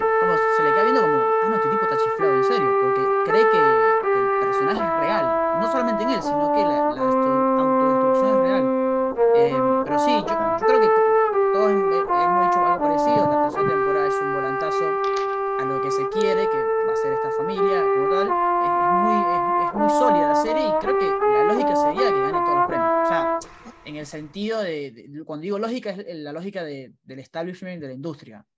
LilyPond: \new Staff \with { instrumentName = "trombone" } { \time 4/4 \tempo 4 = 82 a'2. g'4~ | g'8 a'4 g'4 e'4.~ | e'8 d'4 c'2~ c'8~ | c'8 ais8 c'8 d'8 e'8 a'4 g'8~ |
g'8 f'4 d'4 g'4.~ | g'2 a'2 | g'4 f'2 d'4 | dis'8 g'8 gis'8 d'8 g'8 f'8 e'4 | }